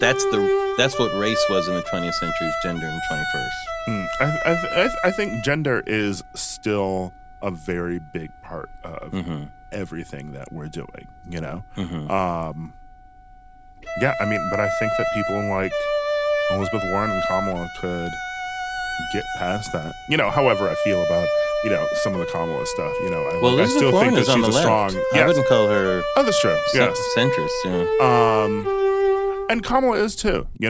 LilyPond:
\new Staff \with { instrumentName = "violin" } { \time 4/4 \tempo 4 = 65 g'4 d''4 e''4 fis''4 | e''2 fis''2~ | fis''1~ | fis''2. e''4~ |
e''4 d''4 e''4 fis''4~ | fis''2 d''2 | b'2. c''4 | d''4 b'4 a'4 g'4 | }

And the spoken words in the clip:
That's the. That's what race was in the 20th century. Is gender in the 21st. Mm, I, I, th- I, I think gender is still a very big part of Mm-hmm. everything that we're doing. You know, Mm-hmm. um, yeah. I mean, but I think that people like Elizabeth Warren and Kamala could get past that. You know, however I feel about you know some of the Kamala stuff. You know, I, Well, like, I still Warren think that she's a left. strong. I wouldn't call her Oh, that's true. Yes. centrist. Yeah. Um, and Kamala is too. You